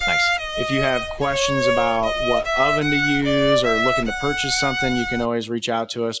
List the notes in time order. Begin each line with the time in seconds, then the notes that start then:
0.00 F5
0.37 D#5
1.21 C#5
2.03 D#5
2.45 E5
2.81 F#5
3.25 D5
3.63 E5
4.06 F#5